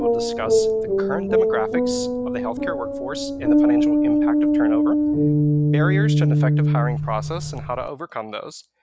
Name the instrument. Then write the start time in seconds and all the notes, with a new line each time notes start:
tuba
0.00 A#3
0.46 A3
0.87 G3
1.29 A3
1.71 B3
2.57 C#4
3.44 D4
5.14 D3